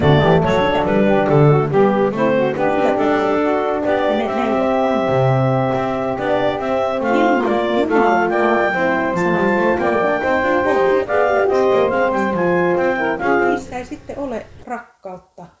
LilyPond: <<
  \new Staff \with { instrumentName = "clarinet" } { \time 4/4 \tempo 4 = 141 d''4 cis''4 b'4 a'4 | g'4 c''4 b'4 a'4~ | a'4 d''4 e''2~ | e''2~ e''8 d''4 e''8~ |
e''8 f''4 d''4 f''4 g''8~ | g''4. a''4. g''4~ | g''2 f''4 dis''4 | f''8 g''8 gis''4 g''4 f''4 | }
  \new Staff \with { instrumentName = "saxophone" } { \time 4/4 fis'8 g'8 a'4. g'4 fis'8 | g'4 e'8 fis'8 g'2 | fis'4 g'2.~ | g'1~ |
g'8 f'2 a'4 d''8~ | d''8 c''2~ c''8 d''4 | c''2 d''4 c''4~ | c''2~ c''8 ais'8 gis'4 | }
  \new Staff \with { instrumentName = "horn" } { \time 4/4 a4. d'2~ d'16 a16 | b4 c'4 d'2~ | d'2 c'2~ | c'2~ c'8 d'4 c'8~ |
c'4. ais4 f'4.~ | f'8 e'4 f'2 d'8 | dis'8 f'8 g'4 gis'8 g'4. | c'4 f'4. e'8 f'4 | }
  \new Staff \with { instrumentName = "double bass" } { \time 4/4 d8 e8 fis4 g4 d4 | g4 a4 b8 c'8 d'4~ | d'4 b4 c'2 | c4. c'4 b4 c'8~ |
c'8 a4 ais4 a4 ais8~ | ais8 c'4 f8 g8 a8 ais4 | c'8 d'8 dis'4 b4 c'8 ais8 | gis8 g8 f4 c'4 cis'8 c'8 | }
>>